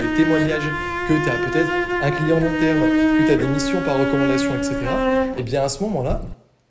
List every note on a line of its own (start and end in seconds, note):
0.00 0.48 D#4
0.49 2.41 F4
2.41 3.38 D#4
3.41 4.84 C#4
4.84 5.33 C4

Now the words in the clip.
des témoignages, que tu as peut-être un client long terme, que tu as des missions par recommandation, etc., eh bien à ce moment-là,